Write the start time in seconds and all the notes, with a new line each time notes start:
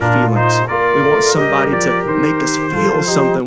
0.00 A#2 D4 F4 A#4
0.34 D#4 C5
0.65 A#3 F4 A#4 D5
1.02 A3
1.35 G3 G4 D#5
1.70 F3 D5
2.05 D#3 C5
2.71 F3 F4 A4
3.06 D#4 G4